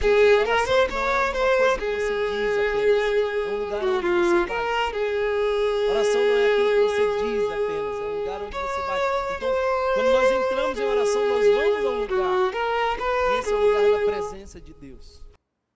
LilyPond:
\new Staff \with { instrumentName = "violin" } { \time 4/4 \tempo 4 = 134 gis'4 ais'8 c''8 cis''4 c''4 | gis'1~ | gis'8 fis'8 f'4 ais'4 gis'4~ | gis'1~ |
gis'2. cis''4~ | cis''4 c''2. | gis'2. fis'4 | ais'4 b'4 gis'2 | }